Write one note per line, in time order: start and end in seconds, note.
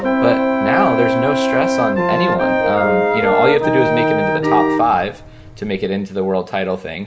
0.00 1.96 C4
0.00 1.97 E4
0.00 3.16 C5
0.00 1.95 G5
1.95 2.37 F3
1.95 2.39 F4
1.95 2.36 A5
2.38 2.60 C4
2.38 3.21 D#4
2.38 2.76 G5
2.60 2.80 A#3
2.76 3.57 F5
2.82 3.19 G#3
3.19 3.59 A#3
3.19 3.60 D4
3.19 4.85 A#4
3.60 4.41 D#3
3.60 4.41 D#4
3.60 4.41 G5
4.41 4.82 D#4
4.41 4.82 G4
4.41 4.82 A#5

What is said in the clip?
But now there's no stress on anyone. Um, you know, all you have to do is make it into the top five to make it into the world title thing.